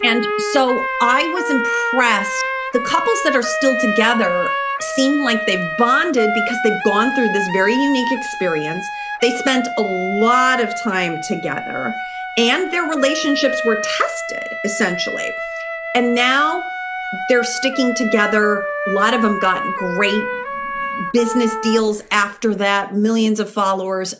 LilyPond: \new Staff \with { instrumentName = "trumpet" } { \time 4/4 \tempo 4 = 88 gis'4 c''4 ais'4 c''4 | cis''4 dis''4 cis''4 dis''4~ | dis''4 f''8 fis''8 gis''4 ais''4 | gis''4. fis''8 f''2 |
fis''2. dis''4~ | dis''8 e''2.~ e''8 | fis''2 e''4 d''4 | cis''4 b'4 cis''4 a'4 | }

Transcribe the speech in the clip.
And so I was impressed. The couples that are still together seem like they've bonded because they've gone through this very unique experience. They spent a lot of time together and their relationships were tested essentially. And now they're sticking together. A lot of them got great business deals after that, millions of followers.